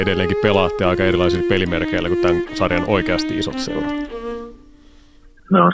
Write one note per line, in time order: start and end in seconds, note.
0.00 0.82 G#4
0.82 1.65 F4
1.66 2.05 D#4
2.05 2.46 F4
2.48 2.68 D#4
2.68 2.87 D4
2.87 3.49 D#4
3.51 3.67 C4
3.67 4.08 D4
4.11 4.52 A#3